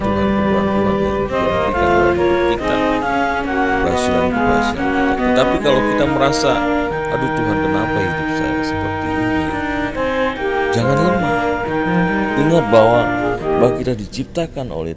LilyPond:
<<
  \new Staff \with { instrumentName = "clarinet" } { \time 4/4 \tempo 4 = 139 d''2. dis''4 | f''4 cis''4 dis''4 f''4 | fis''4 dis''4 f''4 fis''4 | dis''4 gis''4 f''2 |
g''1~ | g''2. gis''4 | g''4 f''2 g''4~ | g''4 f''2 dis''4 | }
  \new Staff \with { instrumentName = "saxophone" } { \time 4/4 b'2. c''4~ | c''4 ais'4 gis'2 | fis'2 gis'4 fis'4~ | fis'4 b'4 ais'2~ |
ais'1~ | ais'2. c''4 | g'4 c''4 ais'2~ | ais'2~ ais'8 gis'8 g'4 | }
  \new Staff \with { instrumentName = "viola" } { \time 4/4 g'1 | f'2 dis'4 cis'4~ | cis'4 b2 cis'4 | b8 cis'8 dis'2 d'4 |
dis'1~ | dis'1~ | dis'2 d'4 dis'4~ | dis'2 d'4 ais4 | }
  \new Staff \with { instrumentName = "cello" } { \time 4/4 g2. c'8 ais8 | a4 ais4 c'4 cis'4 | ais4 b4 gis4 ais4 | b4 gis4 ais2 |
dis1~ | dis4 dis'4 d'4 c'4 | ais4 gis4 ais4 dis8 f8 | g8 gis8 ais4 ais,4 dis4 | }
>>